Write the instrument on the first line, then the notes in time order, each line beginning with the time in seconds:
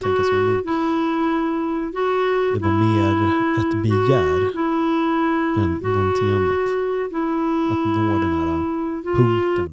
clarinet
0.01 F#4
0.63 E4
1.92 F#4
2.59 E4
3.87 F#4
4.53 E4
5.80 F#4
7.10 E4
9.03 F4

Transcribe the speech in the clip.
tänka som en munk. Det var mer ett begär än någonting annat. Att nå den här punkten